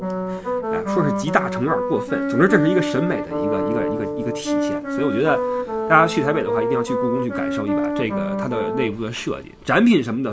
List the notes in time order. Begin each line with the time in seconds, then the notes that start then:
0.00 F#3
0.43 B3
0.61 A3
0.84 G3
1.25 F#3
1.64 B3
2.07 C#4
2.46 D4
3.29 D3
4.44 D4
4.82 C#4
5.24 B3
5.66 A3
6.44 A#3
6.85 B3
7.28 C#4
7.65 D4
8.09 G3
8.48 A3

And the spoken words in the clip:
哎，说是集大成有点过分。总之，这是一个审美的一个一个一个一个体现。所以我觉得大家去台北的话，一定要去故宫去感受一把这个它的内部的设计、展品什么的。